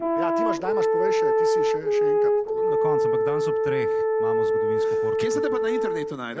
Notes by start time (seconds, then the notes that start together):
0.00 E4
0.64 A4
1.82 G#4
2.46 A4